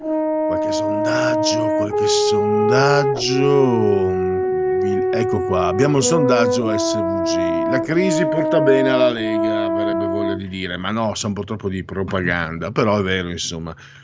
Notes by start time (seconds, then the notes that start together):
0.00 D#4
1.89 G#4
3.16 F#4
5.99 B3
6.61 E4
7.88 D#4
9.15 E4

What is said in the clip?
qualche sondaggio, qualche sondaggio. mm, Ecco qua, abbiamo il sondaggio SVG. La crisi porta bene alla Lega, avrebbe voglia di dire, ma no, sa un po' troppo di propaganda, però è vero, insomma.